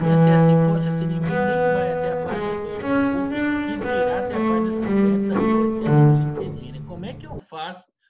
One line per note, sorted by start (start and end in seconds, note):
0.00 1.27 E3
1.28 2.30 B3
2.30 2.81 G#3
2.82 3.30 C#4
3.30 3.81 D4
3.84 4.33 B3
4.33 4.84 A3
4.85 5.36 G3
5.38 5.86 A3
5.86 6.37 D3